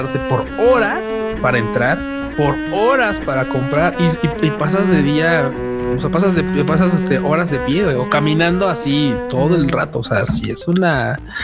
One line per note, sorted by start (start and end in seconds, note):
0.00 0.46 C4
0.48 0.90 C#4
0.90 1.36 A3
1.38 1.84 G#3
1.85 2.31 C#4
2.32 2.77 D#4
2.77 2.99 E4
2.99 3.22 D#4
3.24 3.93 C#4
3.93 4.15 B3
4.15 4.35 A#3
4.35 4.58 G#3
4.63 5.05 F#3
5.05 5.51 B3
5.53 5.98 B2
5.98 7.48 F#3
7.49 7.72 B3
7.73 7.93 A#3
7.93 8.39 G#3
8.44 8.90 A#3
8.91 9.34 B3
9.34 9.80 E3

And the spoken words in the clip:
por horas para entrar, por horas para comprar y, pasas de día o sea, pasas pasas este, horas de pie o caminando así todo el rato. O sea, si es una,